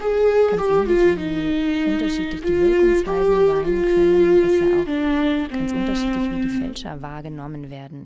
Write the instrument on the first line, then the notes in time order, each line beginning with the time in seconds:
viola
0.00 G#4
0.58 G4
0.86 F4
1.17 D#4
2.43 F4
3.06 G4
3.64 F4
4.86 D4
5.50 C4